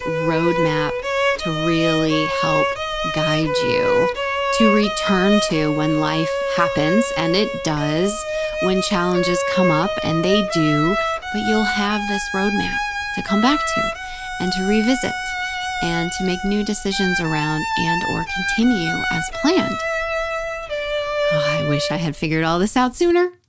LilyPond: \new Staff \with { instrumentName = "violin" } { \time 4/4 \tempo 4 = 87 b'4. cis''8 dis''4 cis''4 | dis''4 b'4 cis''4 dis''4 | cis''2.~ cis''16 dis''8.~ | dis''4~ dis''16 cis''4 dis''4 e''8.~ |
e''16 fis''4 gis''2 e''8.~ | e''16 fis''2.~ fis''8.~ | fis''8 g''8 a''4. g''8 fis''4 | e''2 d''2 | }